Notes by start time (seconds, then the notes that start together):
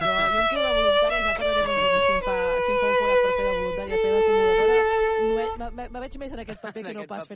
0.00 E5
0.55 D5
1.09 E5
1.40 D5
1.65 C#5
2.20 B4
3.89 A4